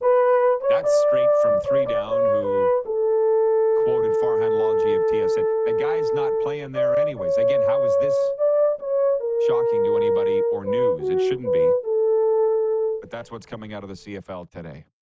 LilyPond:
\new Staff \with { instrumentName = "horn" } { \time 4/4 \tempo 4 = 147 b'4. cis''8 d''2 | cis''8 d''8 cis''4 b'4 a'4~ | a'1~ | a'1~ |
a'8 d''4 cis''2~ cis''8~ | cis''8 d''4 cis''4 ais'4.~ | ais'2 b'4 fis'4 | b'4 a'2. | }